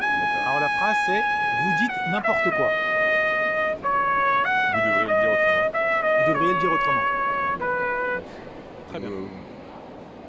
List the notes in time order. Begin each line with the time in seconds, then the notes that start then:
0.00 G#5
1.88 F#5
2.23 E5
2.51 D#5
3.83 C#5
4.44 F#5
4.73 E5
5.07 D#5
5.73 E5
6.02 D#5
6.34 C#5
7.59 B4